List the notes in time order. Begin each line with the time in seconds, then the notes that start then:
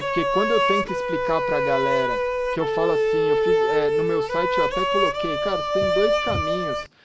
0.00 C#5
0.86 B4
2.58 A4
4.29 B4
4.71 C#5
5.14 D5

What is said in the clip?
Porque quando eu tento explicar pra galera que eu falo assim, eu fiz é, no meu site eu até coloquei, cara, você tem dois caminhos.